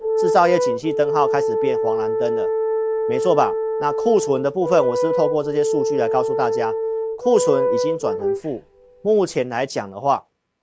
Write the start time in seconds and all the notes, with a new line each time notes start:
0.00 A4
0.39 B4
0.83 A4
4.60 B4
5.41 A4
7.21 B4
8.01 A4
8.19 G4